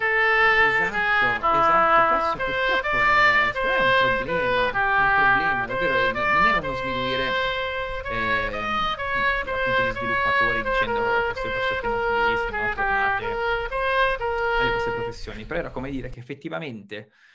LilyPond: \new Staff \with { instrumentName = "oboe" } { \time 4/4 \tempo 4 = 127 a'2 gis'4 e'4~ | e'4 c''4 d''4. c''8~ | c''4 b'4 g'2 | c''4 d''4 c''2~ |
c''4 cis''4 dis''4 cis''4 | c''4 cis''4. c''8 ais'4 | c''4 ais'4. gis'8 g'4 | ais'4 c''4 ais'2 | }